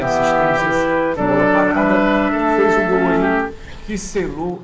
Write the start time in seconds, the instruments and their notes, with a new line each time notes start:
0.00 bassoon E3, clarinet B3, oboe G4, flute E5
0.56 clarinet E4, flute B4
1.16 bassoon F#3, clarinet D4, oboe A4, flute D5
1.72 bassoon G3, oboe B4, flute E5
2.31 bassoon A3, oboe A4
2.89 clarinet C#4
3.21 oboe G4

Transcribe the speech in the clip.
assistências de bola parada, fez o gol aí que selou